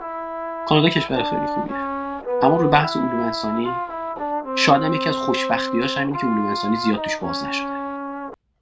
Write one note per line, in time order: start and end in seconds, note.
0.00 1.11 E4
1.14 1.67 D4
1.67 2.23 C#4
2.23 2.79 B3
2.81 3.64 E4
3.64 3.89 F4
3.89 4.16 E4
4.18 4.44 D4
4.44 6.10 C4
6.13 6.95 F4
6.95 7.21 D#4
7.21 8.32 C#4